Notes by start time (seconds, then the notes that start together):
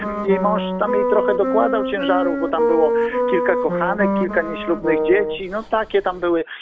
0.00 G#3
0.27 F#3
0.84 B3
1.39 C4
1.95 C#4
2.56 A#3
3.10 B3
3.67 F3
3.97 G3
4.27 G#3
4.81 D#3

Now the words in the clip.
jej mąż tam jej trochę dokładał ciężarów, bo tam było kilka kochanek, kilka nieślubnych dzieci, no takie tam były